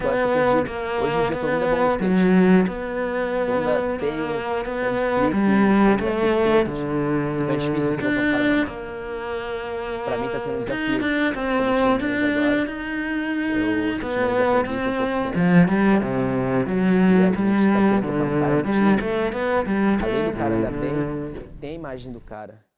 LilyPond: \new Staff \with { instrumentName = "cello" } { \time 4/4 \tempo 4 = 90 b4 ais4 b4 fis4 | b2 ais4 b4 | g4 a4 d2 | d'4 ais2. |
dis'8 d'8 c'4 d'4 dis'4~ | dis'4 b4 c'4 f8 g8 | c4 fis4 g4 d4 | g8 a8 b8 g8 a8 a,8 d4 | }